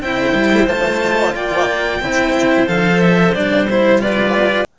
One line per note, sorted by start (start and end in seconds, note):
0.00 0.33 C4
0.00 0.67 E4
0.00 1.34 C5
0.00 0.68 G5
0.33 0.66 G3
0.67 1.33 A3
0.67 2.00 F4
0.67 1.34 A5
1.34 2.00 A#3
1.34 2.01 D5
1.34 2.67 G5
2.00 2.67 C4
2.00 2.66 E4
2.00 4.02 C5
2.66 3.34 F3
2.66 3.33 A4
2.66 3.00 F5
3.00 3.33 E5
3.34 4.65 G3
3.34 3.68 D4
3.34 3.67 D5
3.70 3.99 E4
3.70 4.01 C5
3.99 4.65 F4
3.99 4.65 B4
3.99 4.65 D5